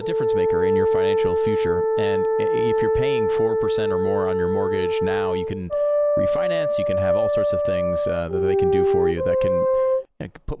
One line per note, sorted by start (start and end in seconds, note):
0.00 5.65 A4
5.70 8.29 D5
8.29 9.16 G4
9.17 10.04 C5